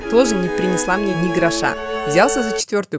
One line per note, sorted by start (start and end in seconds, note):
0.00 0.45 C#4
0.00 0.42 E4
0.00 0.88 G#4
0.00 1.74 G#5
0.42 0.89 B3
0.42 0.86 D#4
0.87 2.61 A3
0.87 1.74 E4
0.87 2.61 C#5
1.76 2.61 A4
1.76 2.61 F#5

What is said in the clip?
тоже не принесла мне ни гроша. Взялся за четвертую